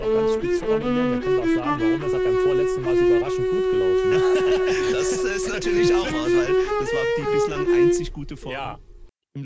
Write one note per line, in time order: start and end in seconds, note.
0.00 0.40 A3
0.41 0.62 F4
0.63 0.81 A3
0.81 1.21 B3
1.21 1.41 F#4
1.42 1.62 E4
1.63 1.79 D4
1.79 1.99 E4
2.01 2.82 F#4
2.84 3.24 F4
3.24 5.63 F#4
5.63 6.03 F4
6.06 6.25 D#4
6.25 6.45 F4
6.45 6.65 F#4
6.66 6.86 G#4
6.86 7.22 A#4
7.22 7.52 G#4
7.55 7.65 F#4
7.65 8.05 F4